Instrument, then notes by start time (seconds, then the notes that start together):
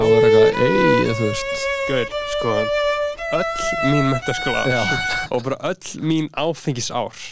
violin
0.00 A4
0.52 B4
1.04 C#5
2.10 D5
3.18 E5
4.21 F#5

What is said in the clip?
og vera eitthvað ei, þú veist Gaur, sko öll mín mentaskóla Já. og bara öll mín áfengisár